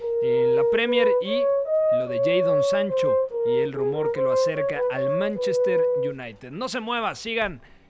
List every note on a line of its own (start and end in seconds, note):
0.00 0.83 A#4
0.83 1.24 B4
1.24 1.65 C#5
1.65 2.06 D#5
2.06 2.88 C#5
2.88 3.30 C5
3.30 3.71 A#4
3.73 3.93 G#4
3.93 4.14 A#4
4.14 4.53 C5
4.53 4.73 C#5
4.75 4.93 B4
4.93 5.34 C#5
5.34 6.17 B4